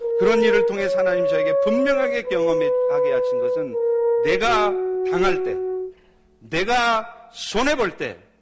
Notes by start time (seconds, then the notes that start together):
0.00 A#4
0.75 C#5
2.23 B4
3.71 A#4
4.44 F#4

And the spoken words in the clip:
그런 일을 통해 하나님 저에게 분명하게 경험하게 하신 것은 내가 당할 때, 내가 손해볼 때